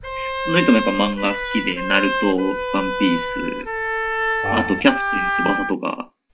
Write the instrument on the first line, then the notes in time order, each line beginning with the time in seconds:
oboe
0.03 C5
1.16 B4
1.76 C5
2.37 B4
3.65 A4
4.84 G4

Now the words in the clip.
その人もやっぱ漫画好きで、ナルト、ワンピース、あとキャプテン翼とか